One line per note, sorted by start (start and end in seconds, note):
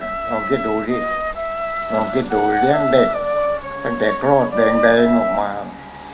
0.00 0.88 E5
0.88 1.33 D#5
1.34 2.24 E5
2.28 2.72 F#5
2.72 3.14 E5
3.14 3.59 D5
3.62 4.50 C#5
4.50 4.95 D5
4.95 5.41 E5